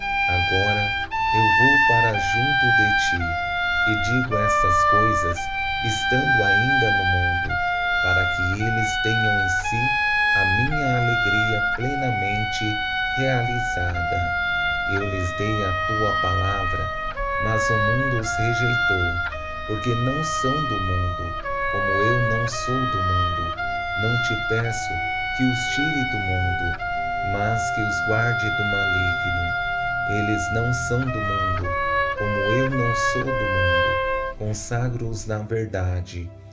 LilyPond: \new Staff \with { instrumentName = "oboe" } { \time 4/4 \tempo 4 = 56 g''4 a''4 g''4 f''4 | d''4 g''2 f''4 | fis''4 gis''4 f''4 fis''4~ | fis''4 f''4 dis''2 |
cis''4 f''4 dis''2 | cis''4 dis''4 f''4 fis''4~ | fis''4 f''2.~ | f''4 dis''8 cis''8 c''8 cis''8 c''4 | }